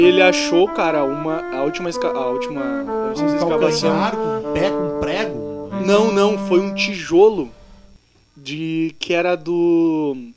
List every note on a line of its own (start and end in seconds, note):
0.00 0.63 D4
0.65 1.27 E4
1.27 1.90 F4
1.91 2.52 B3
2.52 2.84 C#4
2.85 3.14 A3
3.14 3.46 D4
3.47 3.79 A#3
3.80 4.10 G3
4.10 4.41 A3
4.41 5.67 D3
5.70 6.96 G3